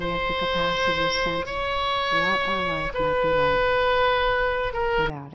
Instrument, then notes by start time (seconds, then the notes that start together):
oboe
0.00 C5
1.46 C#5
2.94 B4
4.73 A#4